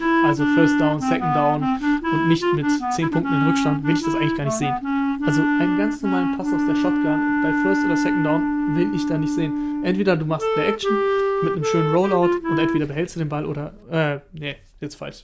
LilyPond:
\new Staff \with { instrumentName = "clarinet" } { \time 4/4 \tempo 4 = 150 e'4 d'4. c'8 b4 | c'8 d'8 e'4 f'8 d'8 b8 e'16 d'16 | cis'4. d'8 e'4 a8 b8 | cis'4 d'2 cis'4 |
d'1~ | d'1~ | d'2 a'4 g'4~ | g'4 a'4 g'8 f'8 e'4 | }